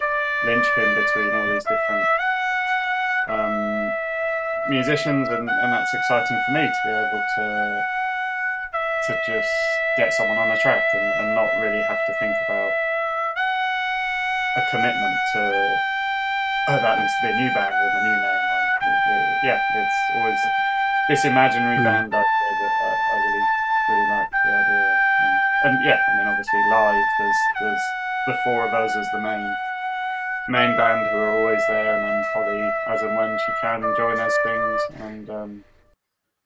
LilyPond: \new Staff \with { instrumentName = "trumpet" } { \time 4/4 \tempo 4 = 55 d''4. e''8 fis''4 e''4~ | e''4 fis''2. | e''1~ | e''16 fis''2 g''4.~ g''16~ |
g''16 fis''4 g''2~ g''8.~ | g''16 a''2 g''4.~ g''16~ | g''16 a''4 fis''2~ fis''8. | e''2. d''4 | }